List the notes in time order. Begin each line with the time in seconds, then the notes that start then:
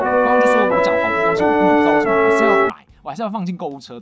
0.00 B3 F#4 B4 D5
0.70 C#4 E4 E5
1.06 A4
1.37 D4 F#5
2.03 A3 C#4 E5
2.38 G4